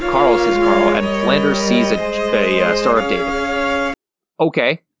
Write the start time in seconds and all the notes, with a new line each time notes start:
0.00 A#3 F4 C#5 F5
0.53 G#3
0.97 G3 A#4 D#5
1.96 G#3 G#4 C5
2.96 C#4 C#5 F5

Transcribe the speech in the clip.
Carl sees Carl, and Flanders sees a, a, uh Star of David. Okay,